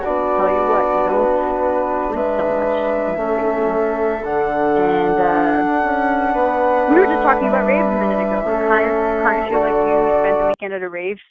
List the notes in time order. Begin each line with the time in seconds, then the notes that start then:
0.00 D4 F#4 D5
0.06 B3
1.08 B4
2.13 G#3 B4 E5
3.16 A3 C#4 A4
4.24 D3 D4 F#5
5.30 D4
5.83 C#4
6.32 B3 B4
6.87 A3
7.40 G3 E5
8.43 A3 C#4 A4
9.48 D3 F#4 D5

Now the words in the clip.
I'll tell you what, you don't sleep so much. You have a baby. And uh we were just talking about raves a minute ago. It kind of you kind of feel like you spent the weekend at a rave